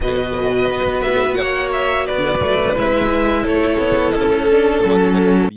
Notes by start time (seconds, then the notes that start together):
0.01 B2 F#4 B4 D#5
0.70 B3
1.01 E5
1.34 A#3 F#5
1.41 C#5
1.72 E5
2.06 B3 B4 D5
2.40 A3
2.74 G#3 E4 E5
3.42 A3 A4 C#5
3.78 B3
4.12 C#4 A4
4.51 D4
4.83 F#3 C#4